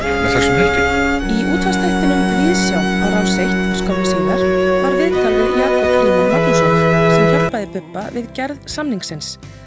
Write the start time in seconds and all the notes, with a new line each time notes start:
0.00 C#4 G#4 F5
1.19 F#3 A#4 F#5
3.88 F#4 C#5
5.10 B3 B4 D#5
6.30 E3 G#4 E5